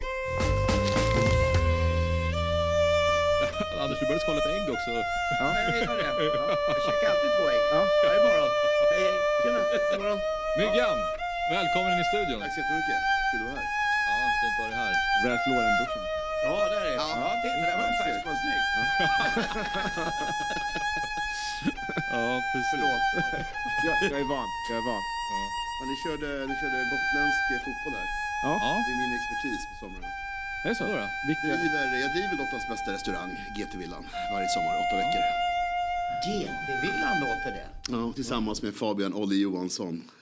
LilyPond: \new Staff \with { instrumentName = "violin" } { \time 4/4 \tempo 4 = 51 c''2 d''4 dis''4 | f''4 d''2.~ | d''8 dis''4 f''4 g''4 gis''8~ | gis''8 g''8 f''8 dis''4 f''4 g''8~ |
g''8 gis''2 g''4. | gis''8 ais''2 g''4 gis''8~ | gis''4. g''2~ g''8~ | g''4 f''2 g''4 | }